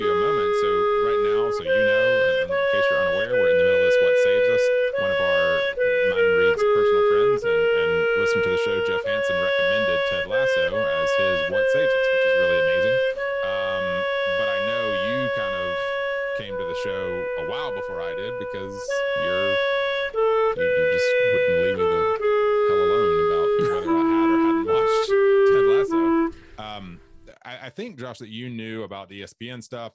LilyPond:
\new Staff \with { instrumentName = "clarinet" } { \time 4/4 \tempo 4 = 73 gis'2 c''4 cis''4 | b'2 cis''4 b'8 ais'8 | gis'4 ais'2 cis''4~ | cis''8 c''8 cis''4 c''2 |
cis''1 | b'2. cis''4~ | cis''8 a'8 b'4. a'8 gis'4~ | gis'4 e'4 a'8 g'4 e'8 | }